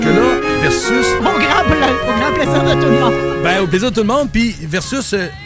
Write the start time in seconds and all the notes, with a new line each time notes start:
0.00 C#4 F4 G#4 F5
0.20 F#5
0.41 C4 D#4 G#5
0.62 F4
0.79 A#3 F#4 A#4 F#5
1.01 C5
1.22 G#3 G#4 C#5 F5
1.60 F#3 A#4 D#5
2.06 G#3 G#4 C5
2.22 F#4
2.43 C#3 F4 G#4 C#5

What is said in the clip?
que là, versus au, grand, pla- au grand plaisir de tout le monde. Ben, au plaisir de tout le monde, puis versus euh,